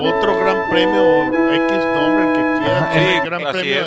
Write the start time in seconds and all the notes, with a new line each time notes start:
0.00 C#4 E4 A4 A5
0.67 B3 D#4 B4
1.32 E4 G#5
1.96 D#4
2.60 C#4 C#5 A5